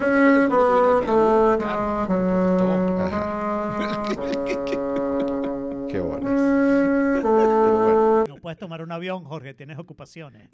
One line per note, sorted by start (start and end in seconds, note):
0.00 0.49 C#4
0.49 1.01 B3
1.06 1.58 A3
1.58 2.07 G#3
2.07 3.10 F#3
3.10 4.14 G#3
4.16 6.21 C#3
6.21 7.22 C#4
7.22 8.25 A3